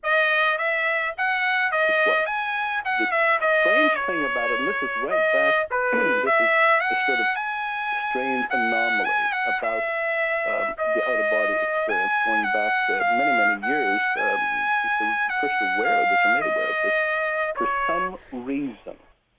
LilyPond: \new Staff \with { instrumentName = "trumpet" } { \time 4/4 \tempo 4 = 106 dis''4 e''4 fis''4 dis''4 | gis''4 fis''8 e''8 dis''4 cis''4~ | cis''4 dis''4 b'4 e''4 | fis''4 gis''2 fis''4 |
gis''8 fis''8 e''2 dis''4~ | dis''4 gis''4 fis''4 f''4 | fis''4 gis''2 fis''4 | f''4 dis''2 cis''4 | }